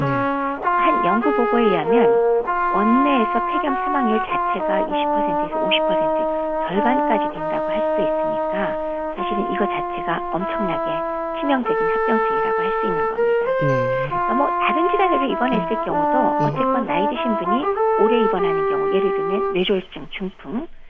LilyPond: \new Staff \with { instrumentName = "trombone" } { \time 4/4 \tempo 4 = 98 cis'4 f'4 gis'4 ais4 | f'2 fis'4 f'8 dis'8 | d'4 dis'2 d'4 | dis'2. f'4~ |
f'4 e'2 a'4~ | a'4. ais'8 c''4 f'4~ | f'4 e'4 d'4 c'8 d'8 | e'8 f'16 g'16 a'4 g'2 | }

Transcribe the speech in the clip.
네. 한 연구 보고에 의하면 원내에서 폐렴 사망률 자체가 20%에서 50% 절반까지 된다고 할 수도 있으니까 사실은 이거 자체가 엄청나게 치명적인 합병증이라고 할 수 있는 겁니다. 네. 그러니까 뭐 다른 질환으로 입원했을 네. 경우도 네. 어쨌건 나이 드신 분이 오래 입원하는 경우 예를 들면 뇌졸중, 중풍